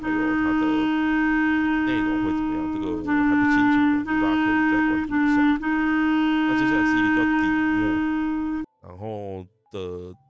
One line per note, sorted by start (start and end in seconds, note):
0.00 3.04 D#4
3.04 4.04 D4
4.04 5.06 D#4
5.08 5.58 D4
5.59 8.64 D#4